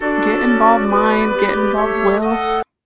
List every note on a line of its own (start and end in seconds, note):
0.00 0.44 D4
0.00 1.32 F#4
0.00 0.87 A4
0.00 1.75 D5
0.44 0.88 C#4
0.88 1.76 B3
0.88 1.76 B4
1.33 2.22 G4
1.75 2.63 A3
1.75 2.20 C#5
1.75 2.19 E5
2.21 2.63 A4
2.21 2.63 D#5
2.21 2.63 F#5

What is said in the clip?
Get involved mind. Get involved will.